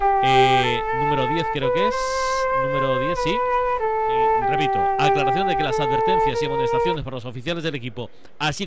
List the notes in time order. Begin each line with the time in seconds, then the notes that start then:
0.00 G4
0.62 A4
1.60 B4
1.90 C5
3.16 B4
3.79 A4
4.41 G4
5.68 A4
6.32 A#4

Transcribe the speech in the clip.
eh, número 10 creo que es, número 10, sí. Y, repito, aclaración de que las advertencias y amonestaciones para los oficiales del equipo, así